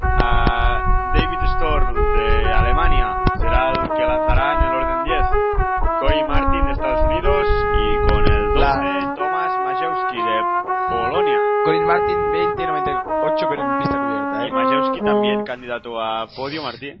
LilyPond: \new Staff \with { instrumentName = "trombone" } { \time 4/4 \tempo 4 = 124 fis'1 | gis'4 fis'2 e'4 | dis'4 e'4. fis'8 gis'8 fis'8 | e'8 dis'8 cis'4 dis'4 gis'4~ |
gis'2 cis'4 fis'4~ | fis'4 f'4 fis'4 gis'4~ | gis'2 fis'4 dis'4 | cis'2 c'4 gis4 | }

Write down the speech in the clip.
Ah, David Storr de Alemania será el que lanzará en el orden 10. Cory Martin de Estados Unidos y con el 12 La- Tomasz Majewski de Polonia. Colin Martin 20-98, pero en pista cubierta, ¿eh? Y Majewski también candidato a podio, Martín.